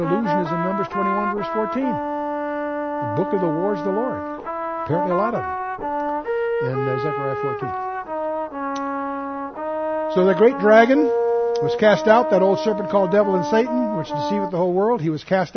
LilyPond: \new Staff \with { instrumentName = "trombone" } { \time 4/4 \tempo 4 = 132 cis'8 d'8 e'4 f'4 e'4 | d'1~ | d'4.~ d'16 e'4 d'8 f'8 fis'16~ | fis'8. d'4 ais'4 gis'4~ gis'16~ |
gis'8. fis'4 dis'4 cis'4~ cis'16~ | cis'4 dis'2 cis'4 | ais2 dis'2~ | dis'4 d'4 dis'4 d'4 | }